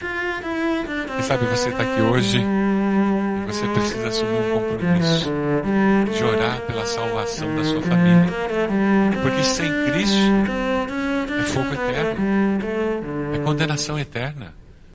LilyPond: \new Staff \with { instrumentName = "cello" } { \time 4/4 \tempo 4 = 138 f'4 e'4 d'8 c'8 b4 | c'4 g2. | gis4 a2 f8 e8 | d4 g4 a4 ais4~ |
ais4 dis4 f4 ais8 a8 | g4 c'4 d'4 g4 | c'4 cis'4 d'8 cis'8 b8 a8 | g4 a4 d2 | }